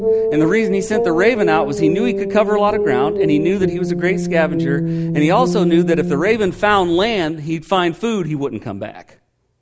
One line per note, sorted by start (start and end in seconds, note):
0.00 0.90 A3
0.92 1.33 A#3
1.33 1.77 G#3
1.77 2.67 G3
2.69 3.14 G#3
3.14 3.59 G3
3.60 4.49 F3
4.49 5.37 E3
5.37 6.26 F3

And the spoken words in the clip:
And the reason he sent the raven out was he knew he could cover a lot of ground, and he knew that he was a great scavenger, and he also knew that if the raven found land, he'd find food, he wouldn't come back.